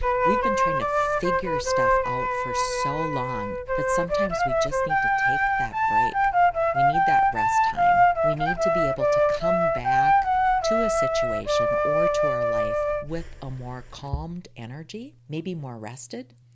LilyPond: \new Staff \with { instrumentName = "flute" } { \time 4/4 \tempo 4 = 147 b'4 c''4 d''4 c''8 b'8 | c''4 b'2.~ | b'4 c''4 d''8 e''16 f''16 e''8 c''8 | g''2 a''4 g''8 f''8 |
e''8 f''8 g''4 a''4 f''4 | e''8 f''16 g''16 e''4 d''4 e''4 | g''4 fis''4 e''2 | d''1 | }